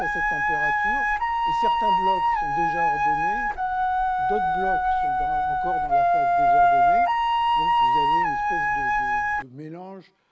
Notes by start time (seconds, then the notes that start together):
0.00 G#5
1.19 A#5
2.35 G#5
3.55 F#5
5.89 F5
7.06 A#5
8.24 G#5